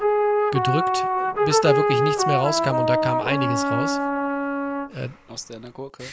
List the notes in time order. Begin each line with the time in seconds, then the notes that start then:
0.00 G#4
0.54 F#4
1.35 G#4
1.49 A4
1.64 G#4
2.18 F#4
2.43 E4
2.70 D#4
3.28 C#4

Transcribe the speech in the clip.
gedrückt, bis da wirklich nichts mehr rauskam und da kam einiges raus. Äh, Aus der Gurke.